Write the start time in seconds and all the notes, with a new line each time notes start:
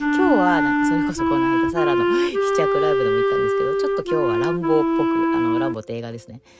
0.00 D4
1.15 E4
1.73 F4
2.31 G4
4.04 F4
4.59 E4